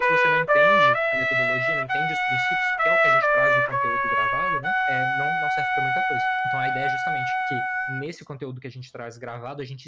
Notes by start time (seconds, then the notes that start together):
0.00 B4
0.48 D5
0.94 E5
1.88 F#5
2.78 E5
3.21 D5
3.71 C#5
4.62 F#5